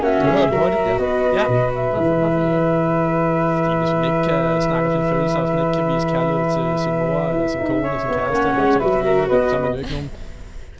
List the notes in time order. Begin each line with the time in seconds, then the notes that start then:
0.00 A#3 C#4 F#4 E5
0.25 G#3 G#4
0.49 F#3 F#4 A#4
0.98 B3 B4 D#5
1.47 B2
1.74 E5
1.96 E3 G#4
7.31 E4
7.59 D#4
7.81 C#4 C#5
8.08 B3
8.29 A#3 C#4 F#5
8.55 G#3
8.78 F#3 F#4 B4 E5
9.03 A#4
9.27 B3 B4 D#5